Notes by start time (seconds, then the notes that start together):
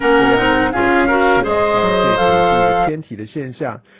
0.00 A#3 C#4 A#4 F#5
0.36 C4 D#4
0.72 C#4 F4 G#4 F5
1.07 F#4 A#4
1.42 G#3 G#4 C5 D#5
1.81 F#3
2.16 F3 A4 F5